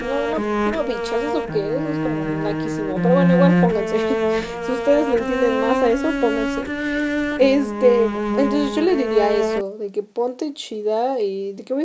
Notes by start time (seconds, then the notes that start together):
0.00 A#3
0.36 G#3
0.74 A#3
1.48 D#3
2.95 F3
3.70 A3
4.43 A#3
5.18 C4
5.91 C#4
6.66 D4
7.40 G#3
8.88 A3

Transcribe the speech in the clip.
No, no, no bichas, ¿eso qué? Eso es como naquísimo. Pero bueno, igual pónganse. si ustedes le entienden más a eso, pónganse. Este, entonces yo le diría eso, de que ponte chida y de que voy a